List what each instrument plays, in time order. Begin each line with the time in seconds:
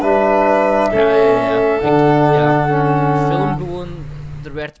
0.00 tuba G3, trombone D4, violin B4, flute E5
0.90 tuba A3, trombone C#4, violin A4
1.80 tuba D3, trombone D4, flute F#5
2.68 trombone C#4